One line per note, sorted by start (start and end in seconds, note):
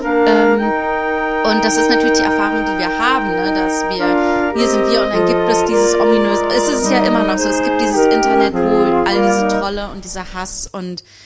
0.00 0.59 A#3
0.00 0.57 D4
0.00 5.10 A#4
0.00 0.57 F5
0.57 3.97 D#4
0.57 1.71 D#4
0.57 3.97 G5
1.71 3.41 D#3
3.43 3.98 D#4
3.97 4.55 D4
3.97 4.51 F4
3.97 4.55 F5
4.51 5.12 C4
4.51 5.08 G4
4.51 5.68 D#5
5.12 5.69 F3
5.12 6.81 F4
5.12 5.68 A4
5.68 6.26 A#3
5.68 7.38 A#4
5.68 6.81 D5
6.27 6.82 G#3
6.81 7.38 G3
6.81 8.22 D#4
6.81 7.36 D#5
7.36 7.94 G#3
7.36 7.93 G#4
7.36 7.93 C5
7.93 8.50 D#3
7.93 8.49 G4
7.93 8.51 A#4
8.22 8.49 C#4
8.49 9.07 F3
8.49 9.06 C4
8.49 9.37 F4
8.49 9.09 G#4
9.07 9.64 G3
9.07 9.64 A#3
9.07 9.67 A#4
9.38 9.66 D#4